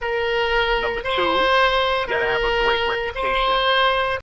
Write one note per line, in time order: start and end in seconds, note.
0.00 1.03 A#4
1.03 2.07 C5
2.07 3.12 A#4
3.14 4.20 C5